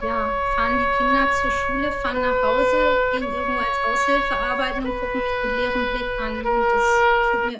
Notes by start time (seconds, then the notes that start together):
0.00 C#5
2.13 B4
3.20 C#5
4.84 B4
6.44 A#4